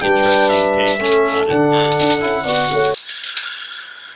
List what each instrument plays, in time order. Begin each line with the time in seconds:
0.00 tuba G3, trombone D4, horn B4, trumpet G5
0.49 trumpet E5
0.99 tuba A3, trombone C#4, horn A4
1.48 tuba D3, trombone D4, trumpet F#5
2.00 tuba D4
2.20 tuba C#4, trombone E4
2.43 tuba B3, trombone F#4, horn D5
2.72 tuba A3, horn C#5